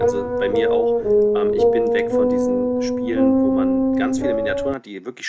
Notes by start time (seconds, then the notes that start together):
0.00 B3
0.52 A#3
1.03 G#3
1.58 A#3
2.10 B3
3.15 C4
4.21 C#4